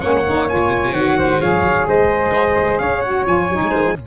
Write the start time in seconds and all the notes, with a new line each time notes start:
0.00 A#3 C#4 C#5 F#5
0.25 D#4
0.48 F4 G#5
0.92 D#3 F#4 F#5
1.18 C5
1.40 F3 G#4 C#5 F5
1.62 F#3
1.87 G#3 C5 D#5
2.78 C#4 C#5 F5
3.01 F#4 F#5
3.26 F3 F4 G#5
3.49 F#3 D#4
3.70 G#3 C5